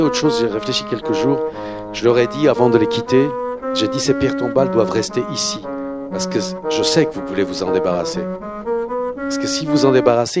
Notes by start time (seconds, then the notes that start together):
0.01 B3
0.23 A#3
0.49 G#3
1.01 D#3
1.51 G#2
2.03 G#3
2.53 A#3
3.05 B3
3.61 C4
4.04 C#4
4.56 F#3
5.08 G#3
5.61 C#3
6.09 F#3
6.61 D#3
7.12 C#3
7.64 D#3
7.89 F3
8.00 E3
8.13 F#3
8.40 G#3
8.64 A#3
8.87 B3
9.15 C#4
9.64 D4